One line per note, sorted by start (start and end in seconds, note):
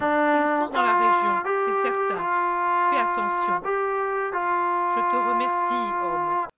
0.00 0.69 D4
0.75 1.45 F4
1.45 2.17 G4
2.17 3.62 F4
3.64 4.32 G4
4.32 6.49 F4